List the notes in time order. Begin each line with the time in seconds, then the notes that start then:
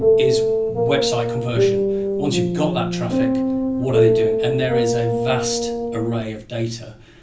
0.00 A3
0.75 A#3
1.55 G3
2.32 F3
3.10 C4
3.91 A3
4.68 A#3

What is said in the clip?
is website conversion. Once you've got that traffic, what are they doing? And there is a vast array of data